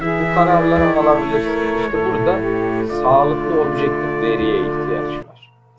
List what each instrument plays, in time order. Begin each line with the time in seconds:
0.00 cello E3, viola E4, saxophone G#4, trumpet E5
0.49 trumpet D5
0.94 cello A3, saxophone A4, trumpet C#5
1.44 saxophone A#4
1.89 cello A2, viola A3, saxophone A4
2.39 saxophone G4
2.85 cello D3, saxophone F4, trumpet D5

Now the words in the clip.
Bu kararları alabilirsiniz. İşte burada sağlıklı objektif veriye ihtiyaç var.